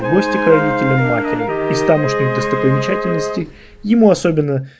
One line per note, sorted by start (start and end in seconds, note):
0.00 0.98 G#3
0.00 0.98 D#4
0.00 0.97 C5
0.00 0.50 G#5
0.50 1.24 F5
0.97 1.47 A#3
0.97 1.46 D4
0.97 1.95 A#4
1.24 1.36 D#5
1.38 1.48 F5
1.46 1.94 D#3
1.46 1.94 G4
1.46 3.43 D#5
1.94 3.40 G#3
1.94 3.44 G#4
1.94 3.41 C5